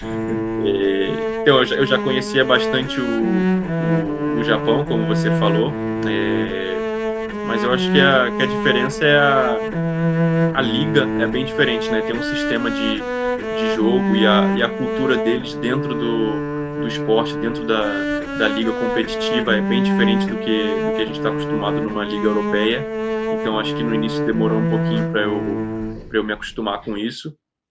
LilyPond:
\new Staff \with { instrumentName = "cello" } { \time 4/4 \tempo 4 = 74 a,4 a4 gis4 a8 cis'8 | fis8 e8 d4 e4 a,4 | a4 gis8 fis8 gis4 a4 | e4 a,4 a4 d'8 cis'8 |
b8 a8 g4 a4 d4~ | d2 d'8 cis'8 b8 a8 | g4 a4 d4 gis4 | a4 d4 e4 a,4 | }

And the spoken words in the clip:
é, então, eu já, eu já conhecia bastante o, o, o Japão, como você falou. É, mas eu acho que a, que a diferença é a, a liga é bem diferente, né? Tem um sistema de, de jogo e a, e a cultura deles dentro do, do esporte, dentro da, da liga competitiva, é bem diferente do que, do que a gente está acostumado numa liga europeia. Então, acho que no início demorou um pouquinho para eu, eu me acostumar com isso,